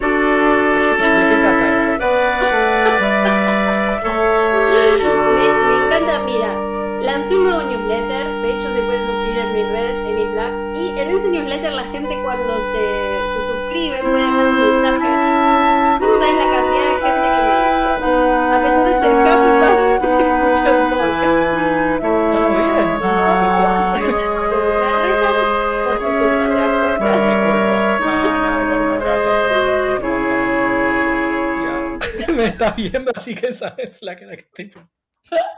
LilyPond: <<
  \new Staff \with { instrumentName = "flute" } { \time 4/4 \tempo 4 = 60 d''4 e''4 fis''4 e''4~ | e''4 d''2 g''4~ | g''1~ | g''2. a''4 |
ais''4 g''4 fis''2~ | fis''4 gis''4 e''4 fis''4 | dis''2 e''2 | dis''8 cis''8 dis''4 cis''2 | }
  \new Staff \with { instrumentName = "oboe" } { \time 4/4 a'2 d''2 | cis''4 a'4 ais'2~ | ais'1 | b'2 c''4 e''4 |
b'2. cis''4 | b'2 cis''2~ | cis''8 c''4. cis''8 c''8 cis''4~ | cis''4 c''4 gis'2 | }
  \new Staff \with { instrumentName = "clarinet" } { \time 4/4 fis'4 e'4 b'2 | a'8 g'8 fis'4 d'2~ | d'1~ | d'2 e'2 |
fis'4 e'4 dis'4 cis'8. fis'16 | dis'4 e'8 dis'8 e'4 a'4 | gis'2. ais'4 | dis'4 gis'8 fis'8 e'2 | }
  \new Staff \with { instrumentName = "bassoon" } { \time 4/4 d'4 cis'4 b8 a8 g4 | a4 d4 g2~ | g1~ | g2 c'4 cis'4 |
dis'4 e'4 b4 ais4 | b4 e4 a8 gis8 fis4 | gis2 cis'4 g4 | gis2 cis2 | }
>>